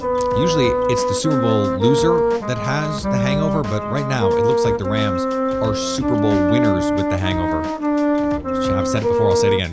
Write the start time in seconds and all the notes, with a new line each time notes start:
0.00 B3
1.22 C4
1.79 A#3
2.40 G#3
3.02 G3
3.61 G#3
4.18 A#3
4.82 C4
6.00 D4
7.21 D#4
7.80 D4
8.43 C4
9.01 A#3